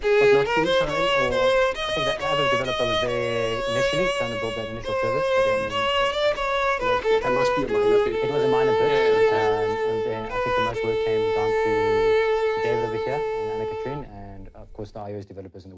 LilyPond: \new Staff \with { instrumentName = "violin" } { \time 4/4 \tempo 4 = 137 gis'4 ais'8 c''8 cis''4 c''4 | dis''4 cis''4 dis''4 cis''4~ | cis''2. c''4~ | c''4 cis''4 d''8 cis''4 b'8 |
a'8 b'4 gis'4 a'4.~ | a'2.~ a'8 b'8~ | b'8 a'2.~ a'8~ | a'1 | }